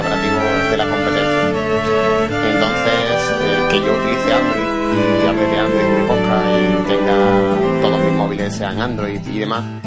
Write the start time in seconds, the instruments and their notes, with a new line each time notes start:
0.00 cello C#4, viola A4, violin E5 A5
0.39 violin G5
0.77 cello D4, violin D5 F5
1.53 cello A3, violin C#5 E5
2.29 cello D4, violin D5 F5
2.68 cello C4
3.05 cello B3, viola G4, violin G5
3.81 cello C4, violin C5 E5
4.22 viola D4
4.56 cello G#3, viola E4, violin B4
4.96 violin D5
5.32 cello A3, violin A4 C5
5.72 cello G3
6.08 cello F#3, viola D4, violin D5
6.84 cello G3, violin G4 B4
7.60 cello E3, viola C4, violin C5